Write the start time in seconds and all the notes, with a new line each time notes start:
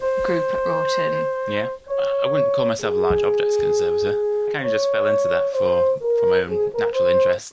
0.00 C5
1.86 C#5
2.79 G#4
4.60 C#5
5.52 C5
6.00 A#4
6.47 G#4
6.74 A#4
6.92 C5